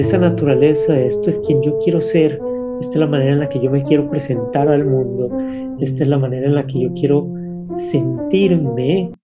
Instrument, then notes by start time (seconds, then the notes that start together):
tuba
0.00 A2
0.47 A3
0.95 G#3
1.44 A3
2.39 B3
3.36 C#4
3.84 D4
4.08 C#4
4.34 B3
4.57 A3
4.80 G3
5.30 C4
5.77 C3
6.73 F3
7.69 F4
7.92 E4
8.17 D4
8.41 C4
8.64 A#3